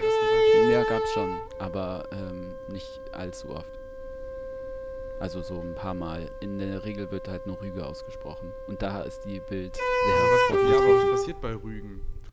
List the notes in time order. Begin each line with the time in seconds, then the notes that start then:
0.00 A4
1.47 C5
9.79 B4
10.52 G4